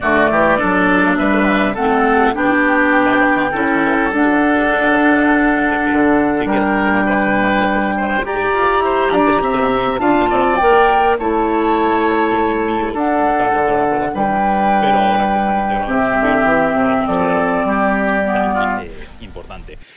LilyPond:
<<
  \new Staff \with { instrumentName = "flute" } { \time 4/4 \tempo 4 = 102 d''2 e''4 fis''4 | g''2. fis''4~ | fis''2. g''4~ | g''2 ais''2~ |
ais''4 a''4 g''4 a''4~ | a''2 fis''2 | g''2. e''4~ | e''4 d''2. | }
  \new Staff \with { instrumentName = "oboe" } { \time 4/4 fis'8 g'8 a'4 b'4 a'4 | g'2 a'2~ | a'2. ais'4 | b'4. c''8 d''4 c''8 d''8 |
e''4 f''8 d''4. cis''4~ | cis''2 a'2 | b'2. g'4~ | g'4 a'4 g'4. f'8 | }
  \new Staff \with { instrumentName = "clarinet" } { \time 4/4 a4 d'2 c'4 | d'2 e'4 d'4~ | d'1~ | d'2 g'2~ |
g'4 f'4 ais'4 e'4~ | e'2 d'2~ | d'2. c'4~ | c'2. b4 | }
  \new Staff \with { instrumentName = "bassoon" } { \time 4/4 d8 e8 fis4 g4 a4 | b2 cis'4 d'4~ | d'2 d4 g4~ | g2 g'8 f'8 e'8 d'8 |
c'4 d'8 c'8 ais4 a4~ | a2 d'4 d4 | g2. c8 d8 | e8 c8 f4 g2 | }
>>